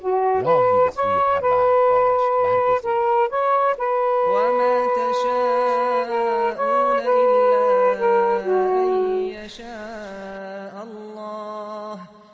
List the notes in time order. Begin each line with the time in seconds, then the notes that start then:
0.00 F#4
0.43 B4
0.95 C#5
1.40 B4
2.82 A#4
3.29 C#5
3.77 B4
6.07 A#4
6.55 C#5
7.03 B4
7.96 A#4
8.42 F#4